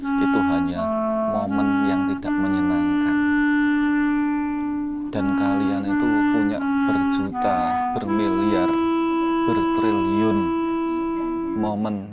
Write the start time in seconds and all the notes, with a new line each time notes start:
0.00 C#4
0.73 A3
1.46 C#4
2.23 D4
5.13 C#4
5.84 D4
6.55 C#4
7.30 B3
8.05 E4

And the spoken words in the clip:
itu hanya momen yang tidak menyenangkan. Dan kalian itu punya berjuta bermiliar bertriliun momen